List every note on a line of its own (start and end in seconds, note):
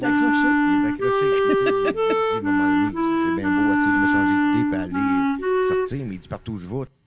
0.00 0.98 D4
0.98 1.94 G4
1.94 2.41 A4
2.41 2.90 D4
2.92 3.40 E4
3.40 4.86 D4
4.90 5.38 C#4
5.39 5.87 F#4